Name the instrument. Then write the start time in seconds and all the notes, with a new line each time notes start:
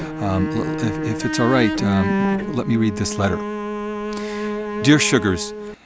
cello
0.00 D#3
1.19 D#4
1.78 G3
2.40 G#3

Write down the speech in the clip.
um, if, if it's all right, um, let me read this letter. Dear Sugars,